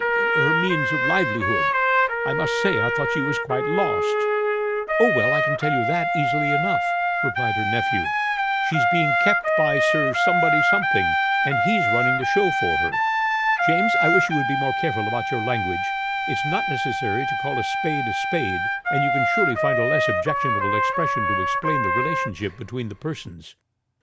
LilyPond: \new Staff \with { instrumentName = "trumpet" } { \time 4/4 \tempo 4 = 86 ais'4 c''4 cis''8 c''8 ais'4~ | ais'4 gis'2 dis''4 | f''2~ f''8 g''4 gis''8 | g''8 f''4 dis''4 f''4 g''8~ |
g''8 f''4 g''4 a''4 f''8~ | f''8 g''2.~ g''8~ | g''2. f''4 | dis''4 cis''8 c''8 cis''4 c''4 | }